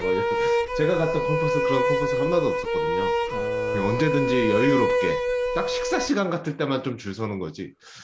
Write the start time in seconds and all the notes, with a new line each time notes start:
0.00 A#4
0.67 B4
2.64 A#4
3.29 B4